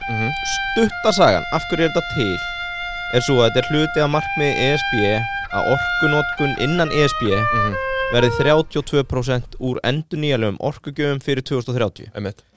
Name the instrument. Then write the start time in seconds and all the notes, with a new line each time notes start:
oboe
0.00 G5
0.90 F5
4.11 G5
5.49 F5
6.36 G5
6.58 F5
6.84 D#5
7.29 D5
7.71 C5
8.16 A#4